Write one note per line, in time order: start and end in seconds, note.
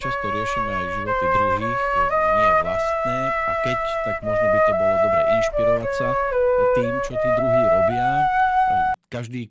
0.01 1.06 C#5
1.06 1.59 C5
1.60 2.10 C#5
2.10 2.62 D#5
2.63 4.21 E5
4.22 4.72 D#5
4.72 5.51 E5
5.52 5.78 D5
5.82 6.31 C#5
6.31 6.82 B4
6.82 7.08 C#5
7.12 7.37 D#5
7.37 7.89 E5
7.89 8.94 F#5